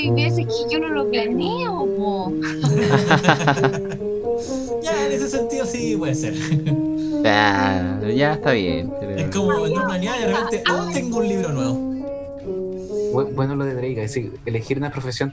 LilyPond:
\new Staff \with { instrumentName = "tuba" } { \time 4/4 \tempo 4 = 135 ais,4 ais4 gis4 f4 | g4 dis4 gis2 | g4 gis8 ais8 c'8 ais8 gis4 | ais4 dis2 dis'4 |
d'4 c'4 gis4 ais8 c'8 | cis'4 gis4 cis'4 ais4 | f4 ais4 c'4 cis'4 | fis4 gis4 cis2 | }